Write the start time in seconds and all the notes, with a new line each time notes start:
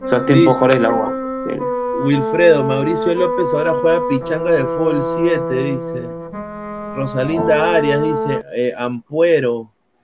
0.00 C4
1.57 B3
2.11 A3
3.14 B3
4.20 E3
6.32 G#3
7.35 A3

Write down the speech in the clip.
tiempos Sí. agua. Sí. Wilfredo, Mauricio López ahora juega pichanga de fútbol 7, dice. Rosalinda Arias dice, eh, Ampuero.